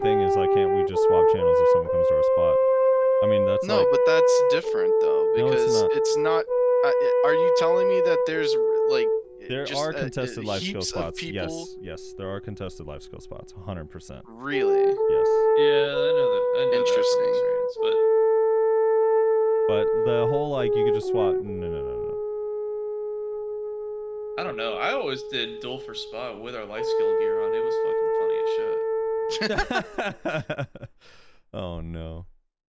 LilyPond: \new Staff \with { instrumentName = "horn" } { \time 4/4 \tempo 4 = 65 g'4 a'8 b'8 c''2 | b'4 a'2 b'4~ | b'4 a'4 fis'2~ | fis'2.~ fis'8. g'16~ |
g'16 a'4 b'2 a'8.~ | a'2~ a'16 gis'8 fis'8 gis'8.~ | gis'1~ | gis'4 a'2. | }